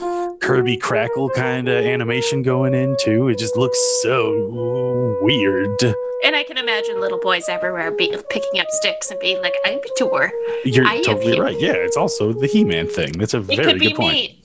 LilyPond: \new Staff \with { instrumentName = "horn" } { \time 4/4 \tempo 4 = 146 f'4 fis'4 gis'8 ais'8 c''8 ais'8 | gis'4 ais'4 cis''2 | b'2 ais'4 b'4~ | b'1 |
ais'2 dis''4 gis'4 | cis''4 dis''4 cis''2 | c''4 ais'4 gis'8 ais'8 c''4 | ais'2 gis'2 | }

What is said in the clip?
Kirby crackle kind of animation going in too. It just looks so weird. and I can imagine little boys everywhere be, picking up sticks and being like, "I'm Tor." You're I totally right. Yeah, it's also the He-Man thing. That's a It very could be good point. me.